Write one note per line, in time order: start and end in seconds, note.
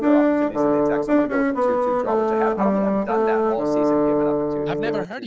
0.00 0.50 D4
0.53 1.04 D3
1.07 1.28 D4
1.28 1.53 C#4
1.54 2.04 B3
2.05 2.56 A3
2.56 3.06 G3
3.07 3.56 A3
3.56 5.05 D3